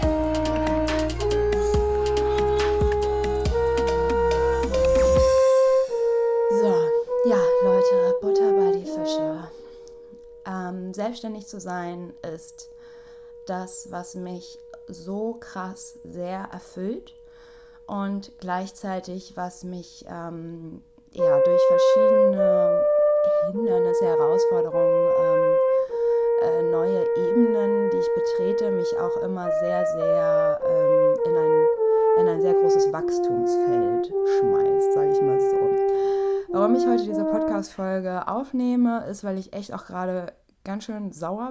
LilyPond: \new Staff \with { instrumentName = "horn" } { \time 4/4 \tempo 4 = 51 dis'4 gis'2 ais'4 | c''4 ais'4 b'4 g'8 dis'8 | ais'1~ | ais'1~ |
ais'2 c''4 d''4 | ais'4 c''4 ais'2~ | ais'4 dis''8 d''8 c''8 ais'8 a'8 g'8 | f'4 g'2 f'8 dis'8 | }